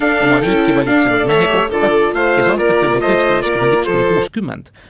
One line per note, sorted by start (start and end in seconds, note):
0.00 0.43 D4
0.00 1.07 A4
0.00 0.42 F5
0.42 0.86 C#4
0.42 0.86 E4
0.42 0.85 G5
0.85 1.07 D4
0.85 1.26 D4
0.85 1.27 F5
1.08 1.47 A4
1.08 1.28 D5
1.26 1.69 A3
1.26 1.69 C#5
1.26 1.70 E5
1.47 1.68 G4
1.69 2.12 D3
1.69 4.28 F4
1.69 2.12 A4
1.69 2.14 D5
2.12 2.55 A3
2.12 2.57 C5
2.12 2.57 F5
2.57 3.00 A#3
2.57 3.00 A#4
2.57 3.00 D5
3.00 3.43 A3
3.00 3.41 C5
3.00 3.41 D#5
3.41 3.86 A#3
3.41 3.84 A#4
3.41 3.84 D5
3.85 4.28 F3
3.85 4.28 A4
3.85 4.27 C5